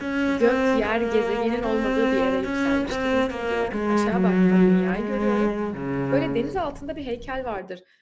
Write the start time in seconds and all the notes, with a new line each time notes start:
0.00 C#4
0.41 C4
0.84 A#3
1.63 C4
2.44 C#4
2.90 C4
3.30 A#3
3.72 G#3
4.11 F#3
4.93 G#3
5.73 C#3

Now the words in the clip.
gök, yer, gezegenin olmadığı bir yere yükselmiş gibi hissediyorum. Aşağı baktığımda dünyayı görüyorum. Böyle deniz altında bir heykel vardır.